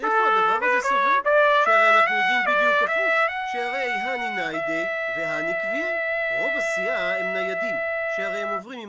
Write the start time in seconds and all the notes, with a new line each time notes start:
0.02 A4
0.61 B4
0.82 C#5
1.24 D5
1.65 E5
2.06 F#5
2.46 D5
2.87 E5
3.28 F#5
4.52 E5